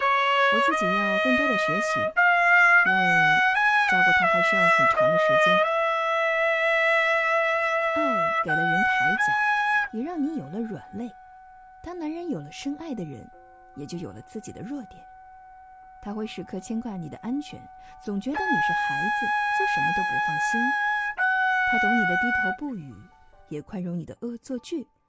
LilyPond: \new Staff \with { instrumentName = "trumpet" } { \time 4/4 \tempo 4 = 85 cis''4 dis''2 f''4 | fis''4 gis''8 fis''8 e''4 dis''4 | e''1 | fis''4 gis''4 fis''2~ |
fis''1~ | fis''1~ | fis''2 gis''2~ | gis''2 fis''2 | }